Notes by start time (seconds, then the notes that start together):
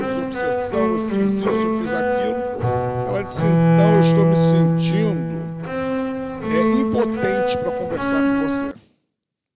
0.00 C4
0.33 B3
0.72 A3
1.09 G3
1.49 A3
1.85 B3
2.62 B2
3.38 E3
5.66 C4
6.42 A3
7.16 B3
7.96 C#4